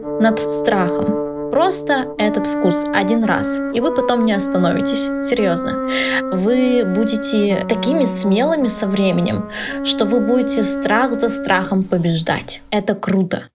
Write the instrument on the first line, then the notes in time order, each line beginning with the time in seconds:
bassoon
0.00 D3
2.16 D4
3.20 C#4
3.79 B3
4.29 C#4
5.35 C4
6.44 C#4
7.48 F#3
8.59 G#3
9.65 C#4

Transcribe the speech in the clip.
над страхом. Просто этот вкус один раз, и вы потом не остановитесь. Серьезно. Вы будете такими смелыми со временем, что вы будете страх за страхом побеждать. Это круто.